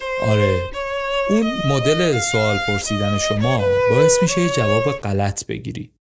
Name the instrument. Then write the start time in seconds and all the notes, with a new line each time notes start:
violin
0.00 C5
0.73 C#5
1.41 D#5
2.11 F5
2.85 D#5
3.40 C#5
3.57 B4
4.27 C#5